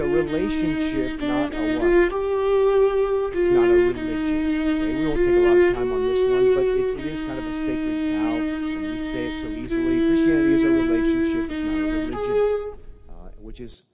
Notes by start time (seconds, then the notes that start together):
0.00 F4
0.27 D#4
1.20 D4
1.52 D#4
1.80 F4
2.10 G4
3.33 F4
3.95 D#4
5.15 F4
5.74 F#4
6.97 D#4
9.69 E4
11.49 D#4
12.12 G#4